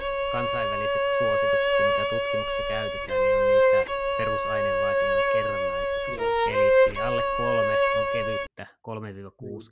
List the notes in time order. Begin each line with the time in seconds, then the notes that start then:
0.00 C#5
3.08 C5
3.87 C#5
6.17 A#4
6.51 C5
6.94 C#5